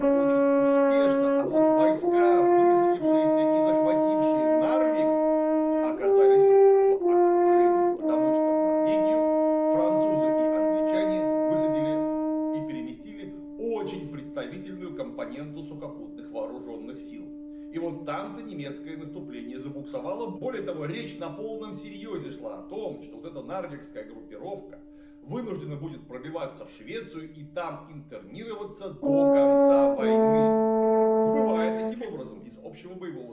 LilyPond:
\new Staff \with { instrumentName = "horn" } { \time 4/4 \tempo 4 = 60 cis'4. dis'8 f'4 dis'4~ | dis'2 g'4 f'4 | dis'1~ | dis'4 d'2.~ |
d'1~ | d'1~ | d'1~ | d'4 cis'4 a2 | }